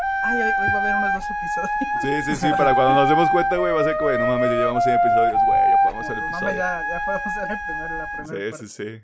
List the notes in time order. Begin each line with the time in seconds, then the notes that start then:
0.00 G5
1.19 G#5
2.41 G5
3.55 D#5
4.73 F5
5.32 G5
5.92 G#5